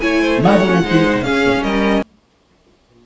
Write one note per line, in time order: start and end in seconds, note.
0.00 0.82 A3
0.00 0.40 E4
0.00 0.21 C#5
0.00 0.40 G#5
0.21 0.41 C5
0.42 0.64 D#4
0.42 0.82 C#5
0.42 1.22 F#5
0.65 0.84 C#4
0.82 1.21 G#3
0.82 1.24 D#4
0.82 1.24 C5
1.21 1.61 C#4
1.21 2.02 C#4
1.21 1.62 G#4
1.21 1.62 F5
1.62 2.02 G3
1.62 2.02 A#4
1.62 2.02 D#5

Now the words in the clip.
ma volonté à la sienne,